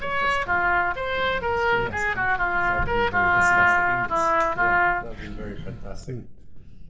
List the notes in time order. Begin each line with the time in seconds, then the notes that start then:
0.00 C#5
0.46 F4
0.95 C5
1.41 A#4
1.91 G#4
2.16 F#4
2.38 F4
2.86 A#4
3.12 F4
4.08 E4
4.56 F4